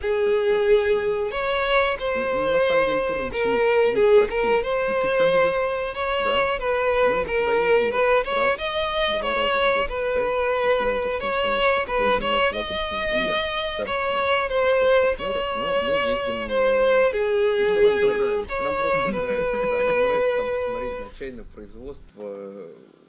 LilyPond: \new Staff \with { instrumentName = "violin" } { \time 4/4 \tempo 4 = 91 gis'2 cis''4 c''4~ | c''4 ais'4 gis'8 ais'8 c''4~ | c''4 cis''4 b'4 ais'4 | b'8 cis''8 dis''4 cis''4 b'4~ |
b'4 cis''4 b'8 cis''8 dis''4~ | dis''4 cis''4 c''4 cis''4~ | cis''4 c''4 gis'2 | cis''4 b'2. | }